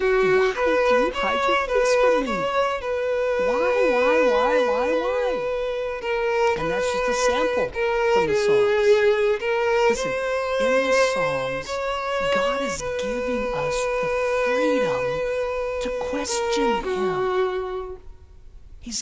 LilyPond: \new Staff \with { instrumentName = "violin" } { \time 4/4 \tempo 4 = 107 fis'4 b'4 cis''4 b'4 | cis''4 b'2.~ | b'2~ b'8. ais'4 b'16~ | b'4.~ b'16 ais'4 gis'4~ gis'16~ |
gis'8. ais'4 c''2~ c''16~ | c''8. cis''2 b'4~ b'16~ | b'1~ | b'4 ais'4 fis'2 | }